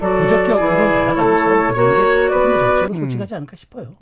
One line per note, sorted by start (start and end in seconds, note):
0.00 0.58 F#3
0.00 0.57 F#4
0.00 0.55 A4
0.00 1.14 D5
0.55 1.15 E3
0.55 1.73 E4
0.55 1.13 G#4
1.14 1.73 A3
1.14 1.73 A4
1.14 2.28 C#5
1.73 2.31 A#3
1.73 2.88 F#4
1.73 2.30 C#5
2.28 2.88 B3
2.28 2.88 B4
2.28 2.86 D5